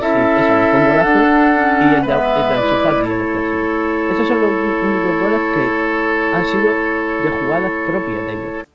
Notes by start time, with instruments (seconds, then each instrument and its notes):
0.00 bassoon C#4, clarinet E4, oboe A4, flute E5
1.02 bassoon D4, clarinet D4, flute F#5
1.56 clarinet C#4
2.02 bassoon G#3, clarinet B3, oboe B4, flute E5
2.56 clarinet E4, flute D5
3.04 bassoon A3, oboe A4, flute C#5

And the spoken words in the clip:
sí, esa, que fue un golazo, y el de, el de en el clásico. Esos son los únicos goles que han sido de jugadas propias de ellos.